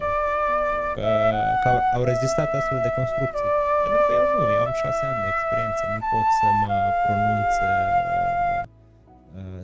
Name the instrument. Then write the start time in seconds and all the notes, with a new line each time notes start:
flute
0.00 D5
1.02 E5
1.31 F#5
2.03 E5
3.33 D5
4.65 E5
6.00 A5
6.68 F5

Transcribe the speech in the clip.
mult că, că au rezistat astfel de construcții. Pentru că eu nu, eu am șase ani de experiență, nu pot să mă pronunț uh, uh,